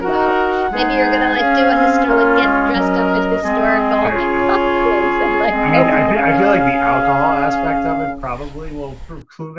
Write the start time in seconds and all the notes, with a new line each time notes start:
0.00 D#4 F#4 A#4 F#5
0.70 G#3 D#4 G#4
1.37 C#4 F5
1.74 C4
2.06 A#3 F4 C#5
2.42 G#3
2.73 F#3 A#4 D#5
3.42 G#3 C4 G#4
4.09 C#3 F4 C#5
5.47 G#3 C4 D#5
6.14 C#3 C#4 F5